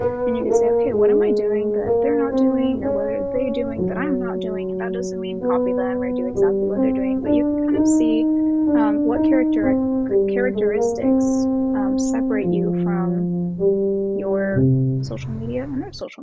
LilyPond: \new Staff \with { instrumentName = "tuba" } { \time 4/4 \tempo 4 = 128 b4 ais4 gis2 | ais4 c'4 cis'2 | fis2.~ fis8 b8~ | b4. g4 c'4 d'8~ |
d'8 dis'2 d'4 dis'8~ | dis'8 c'4 g4 gis8 ais8 c'8~ | c'2~ c'8 f4.~ | f4 g2 c4 | }